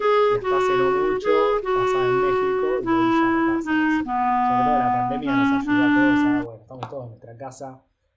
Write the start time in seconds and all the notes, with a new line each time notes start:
0.00 G#4
0.41 F#4
1.21 G#4
1.62 F#4
2.82 E4
3.63 D#4
4.04 B3
5.23 C#4
5.63 D4